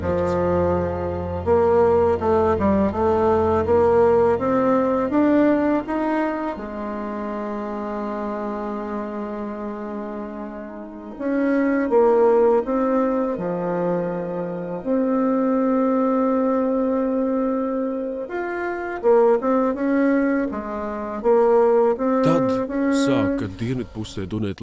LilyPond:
\new Staff \with { instrumentName = "bassoon" } { \time 4/4 \tempo 4 = 82 f2 ais4 a8 g8 | a4 ais4 c'4 d'4 | dis'4 gis2.~ | gis2.~ gis16 cis'8.~ |
cis'16 ais4 c'4 f4.~ f16~ | f16 c'2.~ c'8.~ | c'4 f'4 ais8 c'8 cis'4 | gis4 ais4 c'4 cis'4 | }